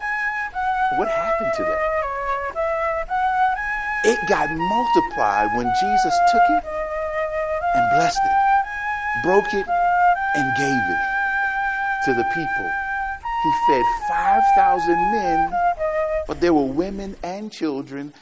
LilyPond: \new Staff \with { instrumentName = "flute" } { \time 4/4 \tempo 4 = 118 gis''4 fis''4 e''4 dis''4 | cis''4 e''4 fis''4 gis''4~ | gis''4 ais''4 gis''4 fis''4 | f''4 dis''2 f''4 |
g''4 gis''2 f''4 | g''1~ | g''2 ais''4. gis''8 | g''4 gis''4 g''8 f''8 dis''4 | }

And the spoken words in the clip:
What happened to that? It got multiplied when Jesus took it and blessed it, broke it and gave it to the people he fed 5,000 men, but there were women and children.